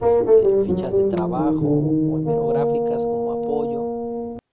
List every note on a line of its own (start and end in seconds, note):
0.01 0.24 A#3
0.26 0.43 A3
0.43 0.65 G3
0.68 0.91 F#3
0.91 1.12 G3
1.12 1.34 F3
1.35 1.58 D#3
1.60 1.81 D3
1.81 2.25 D#3
2.25 4.39 A#3